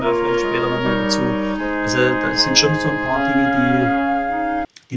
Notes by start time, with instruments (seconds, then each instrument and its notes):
0.00 bassoon A#3, clarinet F4, oboe A#4, flute C#5
0.42 bassoon G#3
0.82 bassoon G3, clarinet D#4
1.57 bassoon G#3, oboe G#4, flute C5
2.31 bassoon G#2
3.10 bassoon C#3, clarinet C#4, flute F5
4.28 clarinet D#4